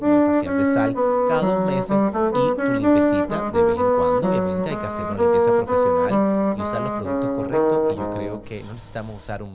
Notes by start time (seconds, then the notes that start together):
0.00 D4
0.44 C#4
0.94 B3
1.40 F#3
1.88 G3
2.12 A3
2.31 B3
2.57 C#4
2.81 D4
3.28 G#3
3.52 A#3
3.75 B3
4.21 F#3
4.69 G#3
5.16 A#3
5.66 B3
6.09 G3
6.57 G#3
7.02 C#3
7.50 D#3
7.95 G#2